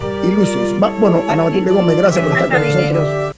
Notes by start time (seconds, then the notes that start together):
0.00 G3 G4 A#4 D5
0.43 F4
0.81 E4 A4 C#5
1.64 F3 F4 D5
2.08 E3 G4 C#5 E5
2.49 D3 A4 D5 F5
2.91 G4 E5